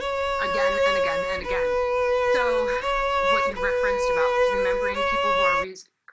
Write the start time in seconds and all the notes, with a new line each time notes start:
0.00 C#5
1.44 B4
2.81 C#5
3.55 B4
4.94 C#5